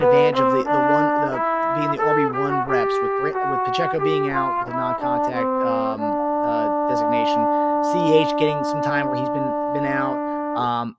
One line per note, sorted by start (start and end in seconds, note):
0.00 0.32 B3
0.32 0.65 C4
0.65 1.32 D4
1.32 1.98 E4
1.98 2.31 A4
2.33 2.49 G4
2.49 2.66 F#4
2.68 3.33 G4
3.33 3.98 F#4
3.98 4.31 G4
4.33 4.66 F4
4.66 5.00 E4
5.00 5.32 D4
5.32 5.97 C4
5.97 10.63 D4